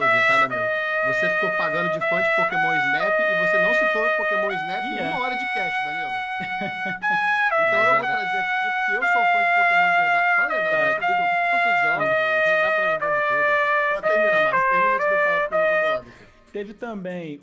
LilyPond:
\new Staff \with { instrumentName = "trumpet" } { \time 4/4 \tempo 4 = 120 e''4 dis''2. | e''4 fis''4 dis''2~ | dis''4 fis''2.~ | fis''2 gis''4 e''4 |
fis''2 f''2~ | f''4 dis''4 f''2 | dis''2 d''2 | dis''4 c''4 d''4 dis''4 | }